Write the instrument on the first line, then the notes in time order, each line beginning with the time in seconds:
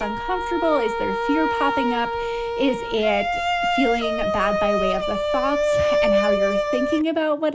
violin
0.00 A#4
3.01 F5
4.01 D#5
5.00 D5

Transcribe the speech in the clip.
uncomfortable? Is there fear popping up? Is it feeling bad by way of the thoughts and how you're thinking about what